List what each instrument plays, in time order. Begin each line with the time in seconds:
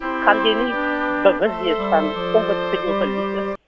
0.00 bassoon C4, clarinet E4, oboe G4, flute C5
0.68 bassoon B3, clarinet D4, flute D5
1.43 bassoon A3, clarinet A4, oboe C5, flute E5
1.77 bassoon G3
2.14 bassoon F3, flute D5
2.84 bassoon G3, clarinet G4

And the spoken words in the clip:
gaan jy nie bewus wees van of dit vir jou verlies is